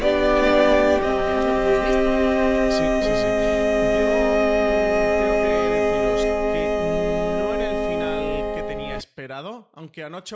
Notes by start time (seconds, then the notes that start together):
0.00 B3 D4 G4 D5
1.01 C4 D#5
3.00 G#3 G#4